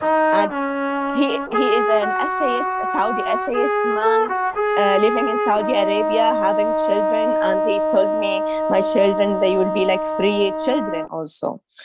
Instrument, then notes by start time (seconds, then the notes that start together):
trombone
0.01 D#4
0.50 C#4
1.53 G#4
2.01 F#4
3.53 G#4
4.01 A4
4.29 F#4
4.55 G#4
5.56 D#4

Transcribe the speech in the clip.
And he he is an atheist, a Saudi atheist man uh, living in Saudi Arabia, having children, and he's told me my children they will be like free children also,